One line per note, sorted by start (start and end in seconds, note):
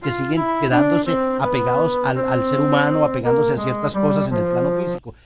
0.02 0.36 F4
0.36 0.70 E4
0.70 1.05 D4
1.05 1.41 C4
1.41 2.13 B3
2.15 3.22 C4
3.23 3.56 A#3
3.56 3.91 G#3
3.93 4.29 G3
4.30 4.98 F3